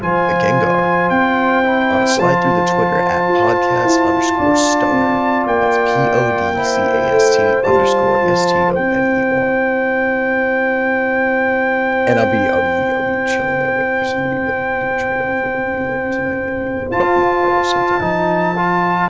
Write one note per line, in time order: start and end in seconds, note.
0.00 1.10 F3
0.00 1.63 F4
0.00 4.36 C5
0.00 1.09 G#5
1.09 2.19 C4
1.09 2.18 G5
1.63 2.18 E4
2.18 3.27 F3
2.18 6.54 F4
2.18 5.46 A5
3.27 3.82 F4
3.83 4.38 E4
4.36 4.91 D4
4.36 6.55 D5
4.91 5.45 C4
5.46 7.09 A#3
5.46 7.63 G5
6.54 7.63 E4
6.54 19.08 C5
7.09 7.64 A3
7.63 8.20 G3
7.63 8.75 F4
7.63 8.72 A5
8.22 8.76 F3
8.74 16.90 C4
8.74 16.92 E4
8.74 16.91 G5
16.90 17.99 F4
16.90 18.00 F4
16.90 19.08 A5
18.00 19.08 F3
18.00 18.55 D#4
18.56 19.08 F4